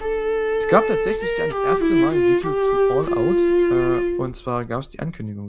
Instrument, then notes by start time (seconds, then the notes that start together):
viola
0.00 A4
1.21 A#4
1.51 G4
1.81 E4
2.11 F4
2.42 G4
3.06 F4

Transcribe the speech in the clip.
Es gab tatsächlich dann das erste Mal 'n Video zu All Out, äh, und zwar gab's die Ankündigung.